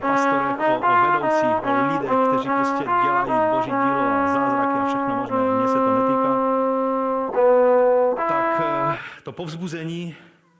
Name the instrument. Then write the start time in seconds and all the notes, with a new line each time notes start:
trombone
0.02 C#4
0.59 D#4
0.82 F4
1.21 D#4
1.63 C#4
2.06 C4
2.45 C#4
2.86 F4
3.27 D#4
3.67 C#4
5.28 C4
7.35 B3
8.17 E4